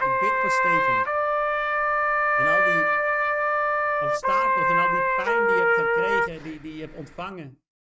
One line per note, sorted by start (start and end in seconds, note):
0.00 1.05 C5
1.05 4.21 D5
4.23 5.26 C5
5.26 6.31 A#4